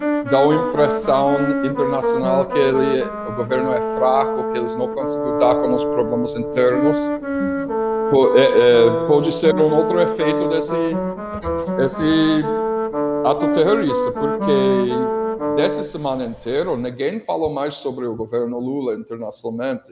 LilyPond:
\new Staff \with { instrumentName = "bassoon" } { \time 4/4 \tempo 4 = 121 d'8 cis'8 b8 a8 gis8 cis'4 b8 | ais8 fis8 b8 a8 gis4 a4~ | a2 d2~ | d4. d'4 cis'4 a8~ |
a8 b4 e4. fis8 a8~ | a8 d4 e8 fis8 gis8 e8 fis8 | gis4 a4 d4 d'8 cis'8 | b8 a8 g4 a4 d4 | }